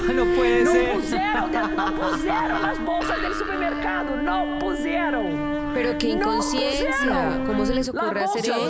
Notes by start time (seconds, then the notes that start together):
0.00 F4
0.87 D#4
3.51 D4
6.97 C4